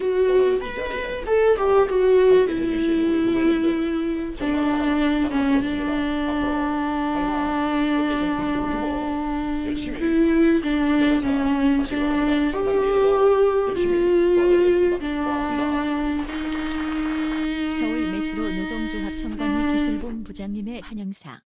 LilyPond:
\new Staff \with { instrumentName = "viola" } { \time 4/4 \tempo 4 = 96 fis'4 b'4 a'8 g'8 fis'4 | e'2. d'4~ | d'8 cis'8 d'2.~ | d'1 |
e'4 d'4 cis'4 d'4 | g'2 f'2 | d'2 dis'2~ | dis'2. d'4 | }